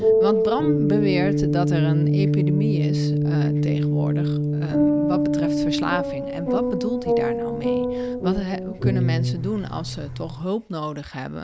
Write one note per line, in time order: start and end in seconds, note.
0.00 0.59 A3
0.59 4.71 D3
4.71 5.88 D4
5.88 6.46 C#4
6.46 7.05 B3
7.05 7.62 A#3
7.62 8.21 B3
8.21 8.79 F#3
8.82 9.41 B2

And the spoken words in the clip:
Want Bram beweert dat er een epidemie is uh, tegenwoordig um, wat betreft verslaving. En wat bedoelt hij daar nou mee? Wat kunnen mensen doen als ze toch hulp nodig hebben?